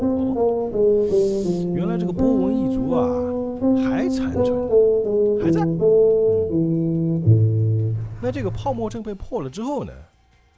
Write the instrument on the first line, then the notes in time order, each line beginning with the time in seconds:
tuba
0.00 C4
0.35 A#3
0.73 G#3
1.10 G3
1.44 F3
2.17 C4
2.89 B3
3.60 C4
4.35 B3
4.69 A3
5.04 G#3
5.42 E3
5.79 A3
6.49 E3
7.25 A2